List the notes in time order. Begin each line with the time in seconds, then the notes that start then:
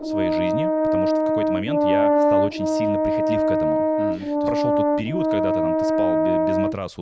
0.00 D#4
1.66 D4
2.50 D#4
4.20 D4
5.04 D#4